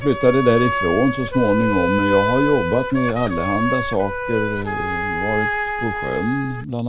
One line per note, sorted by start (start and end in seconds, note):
0.00 1.31 C#5
1.31 2.93 B4
2.93 3.10 C#5
3.15 3.29 D#5
3.29 3.95 C#5
3.98 4.65 B4
4.65 6.64 G#4